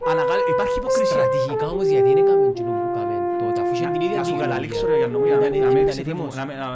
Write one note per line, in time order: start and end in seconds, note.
0.01 0.85 B4
0.85 1.49 C5
1.49 1.71 A4
1.71 2.55 G4
2.55 4.68 F4
4.71 5.10 A#4
5.10 5.50 G#4
5.50 5.93 G4